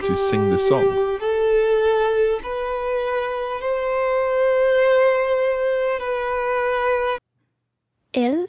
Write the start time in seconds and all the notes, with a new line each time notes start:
0.00 G4
1.19 A4
2.43 B4
3.60 C5
5.99 B4